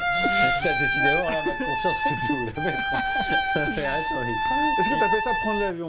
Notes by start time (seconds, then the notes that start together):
0.00 F5
0.60 G5
1.23 A5
2.55 G5
3.83 A5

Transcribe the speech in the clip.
T'as décidément, là, ma confiance, je sais plus où la mettre. Est-ce que t'appelles ça prendre l'avion?